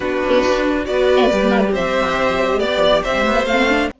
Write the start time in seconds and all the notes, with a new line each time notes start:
0.00 B3 D4 F#4 B4
0.22 C#4
0.46 D4
0.85 B3 F#4 B4 D5
1.31 G3 G4
1.71 C4 C5 E5
2.59 B3 D5
3.03 C4 C5 E5
3.26 B3
3.45 A3 C4 F5
3.69 D4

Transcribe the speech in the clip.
és ez nagyon fájó, hogy az emberek